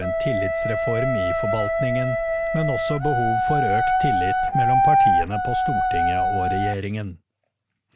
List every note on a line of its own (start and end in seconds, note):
0.00 3.00 E5
3.00 4.50 F#5
4.50 5.25 G5
5.28 6.74 F#5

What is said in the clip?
en tillitsreform i forvaltningen, men også behov for økt tillit mellom partiene på Stortinget og regjeringen.